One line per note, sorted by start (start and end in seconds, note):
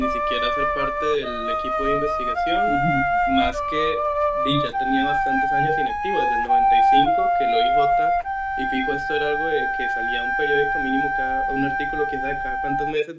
0.00 1.16 D5
1.21 2.34 D#5
2.34 3.52 F5
3.52 4.70 D5
4.72 5.87 G5
5.87 6.45 G#5
6.48 7.05 G5
7.05 8.22 F5
8.24 12.94 G5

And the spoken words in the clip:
ni siquiera ser parte del equipo de investigación más que ya tenía bastantes años inactivo desde el 95 que el OIJ y fijo esto era algo de que salía un periódico mínimo cada un artículo quién sabe cada cuántos meses